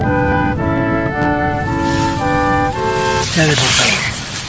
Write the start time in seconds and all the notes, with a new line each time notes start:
0.00 B3 D4 B4 G5
0.56 C#4 E4 A4 E5
1.10 D4 F#5
1.64 C#4 E4 A5
2.15 B3 D4 D5 G5
2.71 A3 F#4 C5 A5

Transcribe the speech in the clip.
Terrible pain.